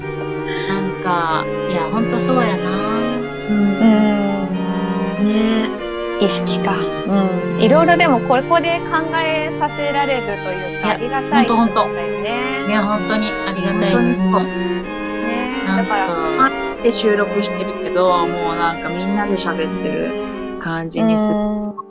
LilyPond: <<
  \new Staff \with { instrumentName = "violin" } { \time 4/4 \tempo 4 = 93 ais'2 c''4 cis''4 | dis''4 f''2 dis''4~ | dis''4 d''4 dis''4 c''4~ | c''4 ais'2 f''4 |
g''4 gis''2 f''4 | fis''4 gis''4 ais''4 gis''4 | fis''4 f''4 dis''2 | f''2 dis''2 | }
  \new Staff \with { instrumentName = "violin" } { \time 4/4 g'2 gis'2~ | gis'2. ais'4 | gis'8 fis'8 f'4 g'4 f'4~ | f'2. ais'4~ |
ais'4 gis'4 c''4 cis''4~ | cis''2. c''4 | ais'4 gis'8 ais'8 c''2 | gis'4 ais'2 gis'8 fis'8 | }
  \new Staff \with { instrumentName = "viola" } { \time 4/4 dis'2. f'4 | dis'4 cis'2. | c'4 ais2 a4~ | a4 d'2. |
dis'2 gis'2 | cis'8 dis'8 f'4 fis'8 f'8 dis'4 | cis'8 dis'8 f'8 g'8 gis'4. fis'8 | f'8 dis'8 cis'2 c'4 | }
  \new Staff \with { instrumentName = "cello" } { \time 4/4 dis2 gis4 f4 | c'4 cis'2 g4 | gis4 ais4 dis4 f4~ | f4 ais,2 ais4 |
dis'4 c'4 gis4 cis'4 | ais4 f4 fis4 gis4 | ais8 c'8 cis'4 gis2 | cis'8 c'8 ais8 gis8 fis4 gis4 | }
>>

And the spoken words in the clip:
なんかいやほんとそうやな。うん。うん。ね意識か、うん、いろいろでもここで考えさせられるというかありがたい質問だよね。い。や本当にありがたい質問。ねだからか。で収録してるけど、もうなんかみんなで喋ってる感じにすうん。